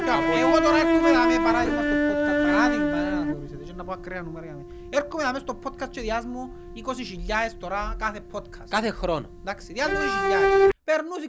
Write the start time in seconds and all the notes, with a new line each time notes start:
0.00 E4
1.68 D4
3.31 F4
9.87 G4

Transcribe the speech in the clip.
πιο από απλά. τη- Εγώ τώρα έρχομαι δάμε παράδειγμα στο podcast, παράδειγμα να θεωρήσετε, και να πω ακραία νούμερα για μένα. Έρχομαι δάμε στο podcast και διάσμου 20.000 τώρα κάθε podcast. Κάθε χρόνο. Εντάξει, διάσμου 20.000. Περνούσε,